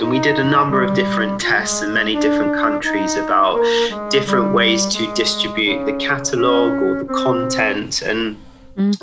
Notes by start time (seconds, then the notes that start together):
0.00 D#4
0.69 G3
1.41 F4
1.58 G#3
2.12 D4
2.83 D#4
3.53 A#3
3.89 G#3
4.26 G3
4.92 G#3
5.65 C#3
6.34 C#4
7.07 C4